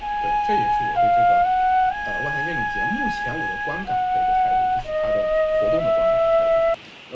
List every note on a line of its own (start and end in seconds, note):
0.00 0.95 G#5
0.95 1.43 F5
1.43 1.90 F#5
1.90 3.83 G#5
3.85 4.82 F#5
4.84 5.78 D#5
5.78 6.74 E5